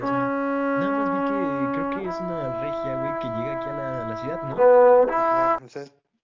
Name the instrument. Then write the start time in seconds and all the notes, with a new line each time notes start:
trombone
0.00 C#4
2.03 E4
4.56 B3
5.08 E4